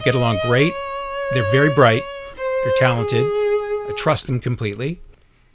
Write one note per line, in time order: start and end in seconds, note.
0.00 0.57 D#5
0.57 2.34 C#5
2.37 2.95 C5
2.95 4.13 G#4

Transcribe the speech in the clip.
Get along great. They're very bright. They're talented. I trust them completely.